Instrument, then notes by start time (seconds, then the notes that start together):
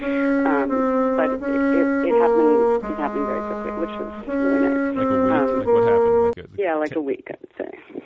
bassoon
0.00 C#4
0.68 C4
1.40 C#4
2.09 A#3
2.81 G#3
4.26 C#4
4.94 C4
5.64 A#3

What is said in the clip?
Um, but it, it it happened it happened very quickly, which was really nice. Like a week? Um, like what happened? Like a yeah, like a week, I would say.